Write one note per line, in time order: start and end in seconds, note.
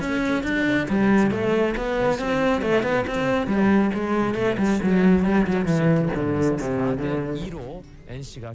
0.00 0.43 C#4
0.43 0.87 D4
0.89 1.30 G3
1.30 1.74 A3
1.76 2.18 B3
2.18 2.61 C4
2.61 2.83 A3
2.83 3.05 B3
3.06 3.47 C4
3.47 3.90 G3
3.94 4.34 G#3
4.34 4.56 A3
4.57 4.79 G3
4.82 5.24 F#3
5.24 5.46 G3
5.47 5.65 F#3
5.65 6.09 E3
6.15 6.58 D3
6.60 6.97 C3
6.97 7.41 D3